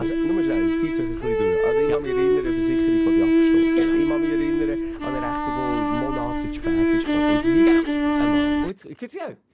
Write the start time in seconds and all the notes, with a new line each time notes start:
0.00 E4
1.21 A4
2.04 F#4
2.44 E4
4.99 D4
6.63 E4
7.06 D4
7.43 E4
7.85 D4